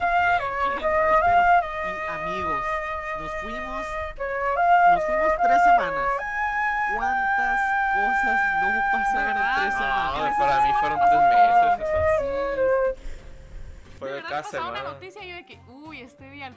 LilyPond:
\new Staff \with { instrumentName = "flute" } { \time 4/4 \tempo 4 = 148 f''4 cis''4 dis''4 f''4 | dis''1~ | dis''2~ dis''16 cis''4 f''8.~ | f''16 dis''4 f''4 cis''4 gis''8.~ |
gis''4~ gis''16 g''2~ g''8.~ | g''1~ | g''4 gis''2 f''4~ | f''4 dis''4 cis''4 c''4 | }